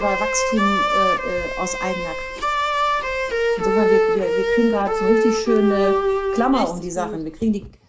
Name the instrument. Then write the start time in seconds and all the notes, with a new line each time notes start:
viola
0.00 C5
0.57 D5
1.17 C5
2.41 D5
3.02 C5
3.31 A#4
3.59 A4
4.21 A#4
4.85 A4
5.45 G4